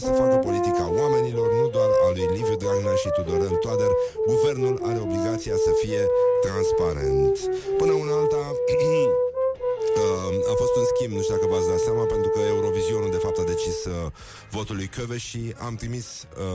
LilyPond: \new Staff \with { instrumentName = "horn" } { \time 4/4 \tempo 4 = 138 c'4 f'4 a'4 ais'4 | c''4 ais'8 a'8 b'8 c''8 d''8 g'8 | a'8 b'4 a'4 g'8 f'8 e'8~ | e'8 a'4 b'4. a'4 |
g'4 fis'8 g'4 a'4 b'8~ | b'4. c''8 b'8 a'4 b'8~ | b'4. a'2~ a'8~ | a'1 | }